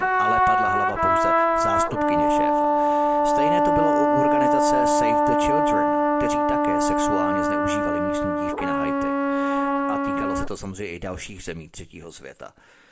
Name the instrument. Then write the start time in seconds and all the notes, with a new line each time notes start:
trombone
0.00 F#4
0.95 E4
1.90 D4
8.59 C#4